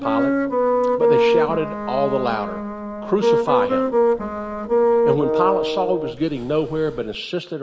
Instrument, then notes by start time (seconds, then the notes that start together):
bassoon
0.00 C#4
0.49 B3
0.98 A#3
1.47 G#3
3.19 A#3
3.44 B3
3.67 C4
3.91 A#3
4.18 G#3
4.68 A#3
5.16 D#3